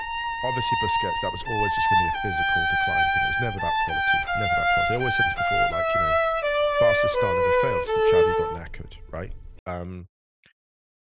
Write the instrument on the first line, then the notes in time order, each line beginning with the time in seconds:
violin
0.00 A#5
1.45 A5
2.14 G5
3.57 A5
3.89 G5
4.27 F5
4.99 G5
5.37 F5
5.72 E5
6.42 D5
7.14 B4
7.86 A4